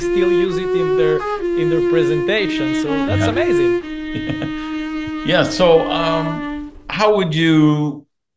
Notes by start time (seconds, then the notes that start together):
0.00 F4
0.49 F#4
1.20 G#4
1.40 F4
2.39 D#4
2.86 C#4
3.08 D#4
3.34 F4
3.82 D#4
5.74 D4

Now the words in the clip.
still use it in their in their presentation so that's Yeah. amazing Yeah. So, um, how would you